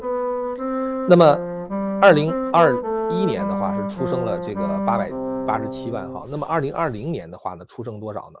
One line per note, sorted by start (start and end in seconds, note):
0.00 0.57 B3
0.57 1.12 C4
1.12 1.68 F3
1.68 2.25 G3
2.26 2.53 C4
2.53 2.81 B3
2.81 3.36 A3
3.36 3.92 G3
3.96 4.52 F3
4.53 5.06 G3
5.06 6.20 C3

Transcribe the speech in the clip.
那么，二零二一年的话是出生了这个八百八十七万哈，那么二零二零年的话呢，出生多少呢？